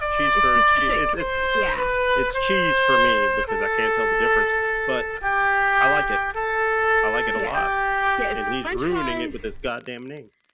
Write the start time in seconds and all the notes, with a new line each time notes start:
0.00 D5
1.18 C5
1.76 B4
2.33 C5
3.47 A4
5.21 G4
6.34 A4
7.53 G4